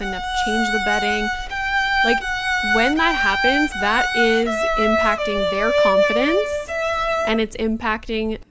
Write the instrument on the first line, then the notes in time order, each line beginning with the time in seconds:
violin
0.00 F#5
1.49 G5
2.21 F#5
2.96 G5
3.71 F#5
4.45 E5
5.18 D5
6.67 E5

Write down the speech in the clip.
and have changed the bedding. Like when that happens, that is impacting their confidence and it's impacting